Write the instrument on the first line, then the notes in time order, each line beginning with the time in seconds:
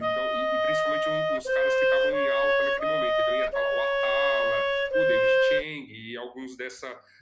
clarinet
0.00 D#5
1.44 C5
2.12 C#5
2.79 D#5
3.52 C#5
4.91 C5